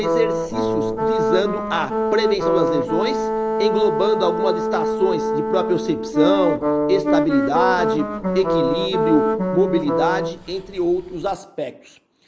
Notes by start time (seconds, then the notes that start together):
0.00 E3
0.50 A2
0.95 A3
1.42 G#3
1.88 A3
2.38 E3
2.86 A3
6.12 D4
6.59 D3
7.03 D4
7.27 C#4
7.51 B3
7.76 A3
7.96 G#3
8.22 F#3
8.42 E3
8.91 A3
9.37 F#3
9.85 E3